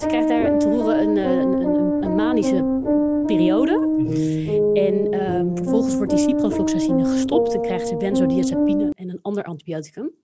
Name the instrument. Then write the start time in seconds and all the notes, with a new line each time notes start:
tuba
0.01 D#4
0.42 D4
0.79 D#4
1.24 C4
1.63 D4
2.05 D#4
2.42 C4
2.85 D4
3.24 D#4
4.05 D#3
4.46 G#3
5.27 F3
5.66 C4
6.08 D4
6.51 D#4
6.88 C4
7.31 A#3
8.11 C4
8.51 D4